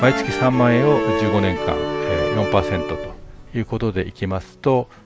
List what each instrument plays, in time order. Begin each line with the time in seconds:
0.00 cello A3, viola C#4, violin A4 F5
0.23 cello A#3, viola D4, violin G4 G5
0.51 cello A3, viola E4, violin A4 C#5
1.55 cello D3, viola F#4, violin D5